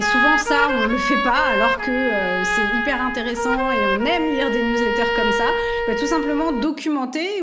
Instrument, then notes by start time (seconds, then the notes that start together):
oboe
0.00 G#4
0.45 A#4
0.67 C5
0.88 C#5
1.33 C5
1.78 G#4
3.35 A#4
3.57 C5
3.99 A#4